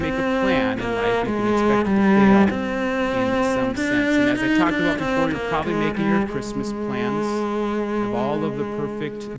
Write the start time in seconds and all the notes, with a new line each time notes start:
0.00 C4
0.80 A#3
1.26 G#3
1.85 G3
2.50 C4
3.75 D4
4.36 D#4
4.69 D4
4.99 C4
5.31 A#3
5.64 G#3
5.95 G3
6.26 G#3